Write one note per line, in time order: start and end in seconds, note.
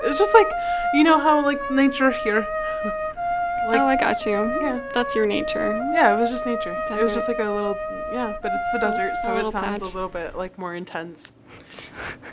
0.00 0.50 D#5
0.50 1.03 F5
1.04 2.07 C#5
2.07 3.12 D#5
3.15 4.19 F5
4.19 4.72 D#5
4.73 5.26 C#5
5.29 5.79 D#5
5.79 6.30 F5
6.30 8.41 D#5
8.41 9.46 F5